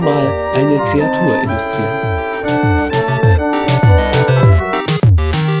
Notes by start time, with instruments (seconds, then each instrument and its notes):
0.00 tuba A#3, trombone G4, horn D5, trumpet A#5
0.52 tuba G3
0.78 trombone F4
0.96 tuba C4, trombone D#4, horn C5, trumpet A5
1.45 tuba C#4, trombone E4, horn A4, trumpet G5
2.41 trombone D4, tuba D4, trumpet F#5
2.89 trombone A3, tuba C#4, trumpet A5
3.37 tuba D4, trombone D4, trumpet F#5
3.62 tuba C#4
3.85 tuba B3, horn B4
4.11 tuba A3
4.35 tuba G3, trombone E4, trumpet E5
4.58 tuba F#3, trombone F#4, horn A#4